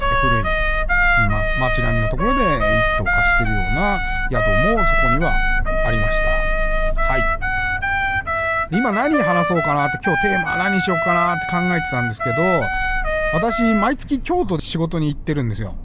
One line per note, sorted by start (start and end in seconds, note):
0.00 0.43 C#5
0.43 0.87 D#5
0.88 1.29 F5
1.29 2.16 D#5
2.18 2.59 C#5
2.59 3.03 D#5
3.05 3.44 F5
3.44 4.31 F#5
4.33 4.76 D#5
4.76 5.20 E5
5.20 5.63 F#5
5.65 6.95 D#5
6.96 7.39 E5
7.40 7.81 F#5
7.81 8.24 G5
8.25 8.69 E5
8.72 8.92 F#5
8.92 9.03 E5
9.03 9.12 F#5
9.12 9.55 D5
9.55 9.76 E5
9.77 9.99 F#5
10.03 10.45 G5
10.45 10.88 F#5
10.88 11.27 E5
11.27 12.14 F#5
12.19 12.60 E5
12.60 13.03 F#5
13.03 13.47 D#5
13.49 13.92 E5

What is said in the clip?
古い、ま、街並みのところで一棟貸してるような宿もそこにはありました。はい。今何話そうかなって今日テーマ何しようかなって考えてたんですけど、私、毎月京都で仕事に行ってるんですよ。